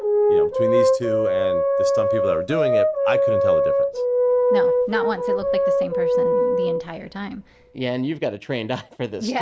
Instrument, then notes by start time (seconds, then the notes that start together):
horn
0.00 G#4
0.51 C5
1.01 C#5
2.49 D#5
2.93 C#5
3.93 B4
4.90 A#4
5.16 B4
5.39 C#5
5.88 B4